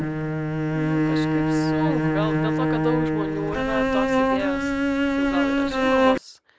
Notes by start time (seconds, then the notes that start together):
0.00 D#3
3.55 C4
4.40 C#4
5.71 C4